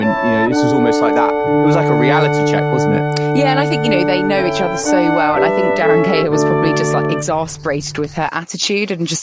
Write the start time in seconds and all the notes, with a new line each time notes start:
0.00 C#4 E4 C#5 A5
0.46 D4 A4 F#5
1.44 D3
3.85 D4
4.35 C#4 E4 G5
4.83 D4 F#5
5.32 G3 B4 E5
5.80 A3 C#4 A4
6.05 G4
6.28 D3 A3 F#4 D5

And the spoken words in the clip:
And, you know, this was almost like that. It was like a reality check, wasn't it? Yeah, and I think, you know, they know each other so well. And I think Darren Cahill was probably just like exasperated with her attitude and just